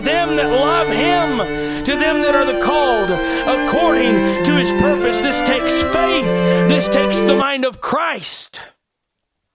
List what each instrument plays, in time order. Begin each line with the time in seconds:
0.00 cello D3, viola D4, violin A4 F#5
1.87 cello D4, viola F4, violin D5 A5
2.51 cello A#3, violin G5
3.09 viola E4, violin C5
3.44 viola D4
3.73 cello A3, viola E4
4.04 cello G3
4.34 cello F3, viola F4, violin A5
4.65 cello G3
4.97 cello A3, violin F5
5.27 cello B3, viola D4, violin D5
5.57 cello C4, viola E4, violin E5
5.88 viola G4, violin C5
6.21 cello F3, viola A4, violin D5
6.80 cello G3, viola G4, violin B4
7.12 viola F4, violin A4